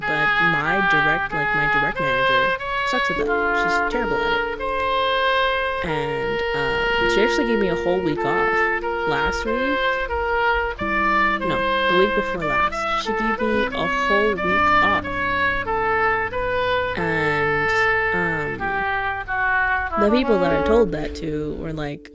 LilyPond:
\new Staff \with { instrumentName = "oboe" } { \time 4/4 \tempo 4 = 92 gis'4 g'4 gis'4 c''4 | cis''4 f'4 ais'4 c''4~ | c''4 ais'2.~ | ais'8 a'4 ais'4 c''4 ais'8~ |
ais'8 d''4 c''4. d''8 e''8 | a'8 b'8 cis''4 d''4 cis''4 | a'4 b'4 a'2~ | a'8 g'4 fis'4 e'16 d'16 cis'4 | }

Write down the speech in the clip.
but my direct like my direct manager sucks at that she's terrible at it and um, she actually gave me a whole week off last week. No, the week before last. She gave me a whole week off. And um, the people that I told that to were like,